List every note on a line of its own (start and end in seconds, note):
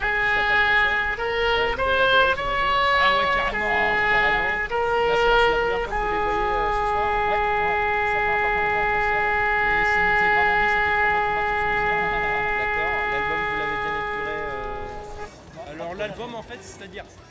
0.00 1.17 G#4
1.17 1.76 A#4
1.77 2.36 C5
2.36 3.51 C#5
3.51 4.69 G#4
4.70 5.87 A#4
5.90 15.28 G#4